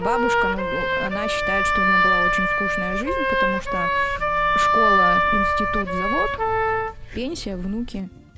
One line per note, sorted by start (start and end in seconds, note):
0.00 0.56 A#4
0.57 1.10 C5
1.10 3.04 D5
3.05 3.61 C5
3.65 4.19 C#5
4.19 5.86 D5
5.86 6.38 C#5
6.38 6.93 A4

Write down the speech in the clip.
бабушка, ну, она считает, что у нее была очень скучная жизнь, потому что школа, институт, завод, пенсия, внуки.